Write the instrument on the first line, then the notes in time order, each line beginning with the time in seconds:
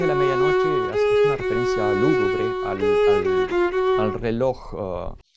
violin
0.00 F#4
0.92 G#4
1.39 F#4
2.79 G#4
3.25 F#4
3.50 F4
3.72 F#4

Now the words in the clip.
de la medianoche es una referencia lúgubre al, al, al reloj uh,